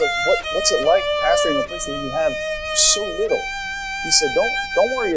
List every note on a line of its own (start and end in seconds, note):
0.00 0.41 F5
0.43 0.84 D#5
0.84 1.67 D5
1.68 3.28 D#5
3.28 5.13 G5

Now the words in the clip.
like, what, what's it like pastoring in a place where you have so little? He said, don't, don't worry